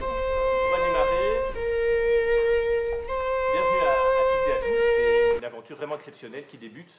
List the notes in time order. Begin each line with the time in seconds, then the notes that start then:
0.00 C5
1.55 A#4
3.08 C5
4.61 A#4